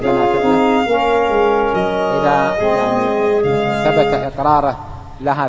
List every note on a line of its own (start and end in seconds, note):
0.00 0.42 C#4
0.00 0.40 F4
0.00 0.86 G#4
0.00 1.74 F5
0.40 0.85 C4
0.40 0.83 D#4
0.85 1.29 A#3
0.85 2.56 C#4
0.85 2.57 A#4
1.29 1.71 G#3
1.73 2.59 F#3
1.73 3.43 D#5
2.57 3.43 G#3
2.57 3.41 C4
2.57 4.28 G#4
3.41 4.29 C#3
3.41 4.27 G#3
3.41 4.28 F5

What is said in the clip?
لنا فعله؟ إذا يعني آه، ثبت إقراره لها